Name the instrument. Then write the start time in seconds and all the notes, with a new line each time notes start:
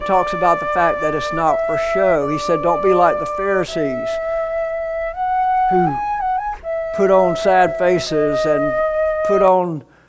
flute
0.00 D5
1.45 E5
2.20 D5
3.67 E5
5.13 F#5
5.86 G#5
6.20 F#5
6.37 G#5
6.62 E5
8.06 D#5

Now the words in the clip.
talks about the fact that it's not for show. He said, Don't be like the Pharisees who put on sad faces and put on